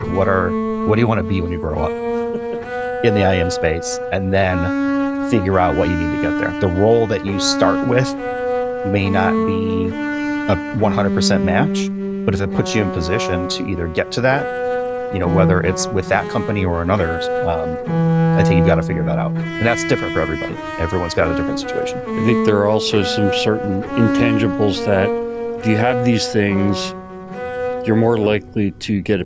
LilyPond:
\new Staff \with { instrumentName = "double bass" } { \time 4/4 \tempo 4 = 68 a2 ais4 b4~ | b4 cis'4~ cis'16 d'4.~ d'16~ | d'16 cis'4 b4 a4 d'8.~ | d'16 g2 fis4.~ fis16~ |
fis16 b4 e8 fis8 gis4 b8.~ | b16 e4.~ e16 e'4~ e'16 dis'8. | cis'8 b8 a4 b4 cis'4 | ais4 b4 fis4 b4 | }